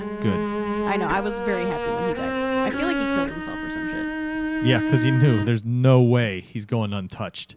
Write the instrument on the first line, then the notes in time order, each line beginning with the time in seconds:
cello
0.00 G#3
1.12 A#3
2.16 C4
2.73 C#4
3.28 D#4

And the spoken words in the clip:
Good. I know. I was very happy when he died. I feel like he killed himself or some shit. Yeah, because he knew there's no way he's going untouched.